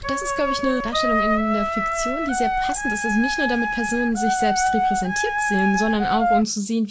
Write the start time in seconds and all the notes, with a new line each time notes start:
0.02 C#5
0.91 D#5
1.36 E5
2.28 F#5
2.74 G#5
4.13 F#5
5.03 G#5
5.97 F#5
6.19 F5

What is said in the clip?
Das ist, glaube ich, eine Darstellung in der Fiktion, die sehr passend ist. Also nicht nur damit Personen sich selbst repräsentiert sehen, sondern auch auch, um zu sehen,